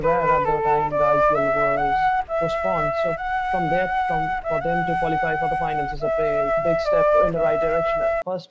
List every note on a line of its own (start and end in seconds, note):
0.02 0.44 B4
0.44 0.90 A4
0.90 1.35 D5
1.35 1.76 E5
1.76 2.21 F#5
2.28 3.17 E5
3.17 4.41 F#5
4.43 4.60 E5
4.60 5.95 F#5
6.00 6.85 E5
6.85 7.30 D5
7.34 8.22 E5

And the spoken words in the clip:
were at the time the IPL was postponed. So from there, from for them to qualify for the finals is a big, big step in the right direction. First